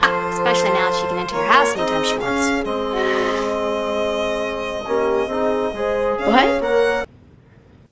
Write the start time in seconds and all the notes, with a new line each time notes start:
0.00 F3 F4 A4 C5
1.30 A#3 A#4 C#5
1.74 C4 D#4 G#4 D#5
2.20 C#4 F5
2.64 G#3 C4 D#5
4.86 A#3 C#4 G4
5.26 C4 D#4 G#4
5.73 G#3 G#4 C5
6.17 C#4 C#5 F5
6.59 A#3 A#4 F#5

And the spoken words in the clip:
Especially now that she can enter your house anytime she wants. What?